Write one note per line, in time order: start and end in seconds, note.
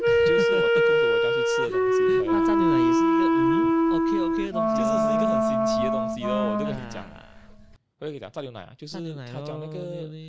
0.00 1.68 A#4
1.69 2.24 F#4
2.24 4.48 E4
4.50 6.18 A3
6.18 6.74 G#3